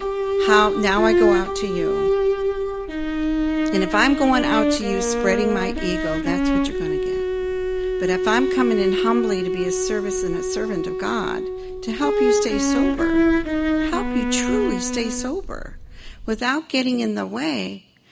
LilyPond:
\new Staff \with { instrumentName = "viola" } { \time 4/4 \tempo 4 = 125 g'2 f'4 g'4~ | g'2 dis'2~ | dis'4 d'4 ais2 | dis'4 cis'4 fis'2~ |
fis'1~ | fis'1~ | fis'4 gis'4 cis'4 e'4 | dis'4 b2. | }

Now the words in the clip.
How now I go out to you. And if I'm going out to you spreading my ego, that's what you're going to get. But if I'm coming in humbly to be a service and a servant of God to help you stay sober, help you truly stay sober without getting in the way,